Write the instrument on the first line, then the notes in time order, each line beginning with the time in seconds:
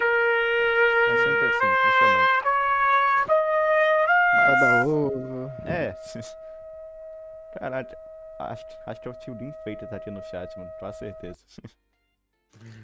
trumpet
0.00 A#4
1.60 C5
2.44 C#5
3.28 D#5
4.07 F5
4.86 D#5